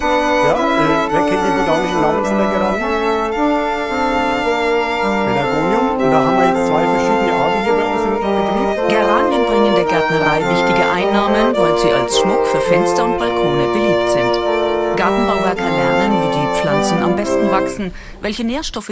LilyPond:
<<
  \new Staff \with { instrumentName = "violin" } { \time 4/4 \tempo 4 = 108 fis''4 e''4 fis''2 | e''2 f''2~ | f''2~ f''8. e''4 f''16~ | f''2~ f''8. dis''4~ dis''16~ |
dis''8. d''4 g''4 f''4 dis''16~ | dis''8. d''4 c''2 d''16~ | d''2. e''4 | f''4 d''2 c''4 | }
  \new Staff \with { instrumentName = "flute" } { \time 4/4 b'4. a'4. b'4~ | b'4 a'2. | ais'4.~ ais'16 a'4 g'4 a'16~ | a'4.~ a'16 ais'2 c''16~ |
c''8. ais'2 a'4 ais'16~ | ais'16 c''8 d''8 ais'4. a'4 ais'16~ | ais'1 | a'2 g'8 f'8 e'4 | }
  \new Staff \with { instrumentName = "saxophone" } { \time 4/4 d'4 e'4 d'2~ | d'4 cis'4 d'2~ | d'2 c'2~ | c'4.~ c'16 d'4 g'4 f'16~ |
f'4.~ f'16 dis'8 d'8 c'4 g'16~ | g'8. f'4 g'4 f'4~ f'16~ | f'2. g'4 | c'2 b4 g4 | }
  \new Staff \with { instrumentName = "bassoon" } { \time 4/4 b4 cis'4 d'8 cis'8 b8 a8 | g4 a4 d'4 c'4 | ais4 g8. c'4 c4 f16~ | f4.~ f16 ais8 a8 g4 a16~ |
a8. ais4 dis4 f4 g16~ | g16 a8 ais4 dis4 f4 ais,16~ | ais,2 a4 g4 | f2 g4 c4 | }
>>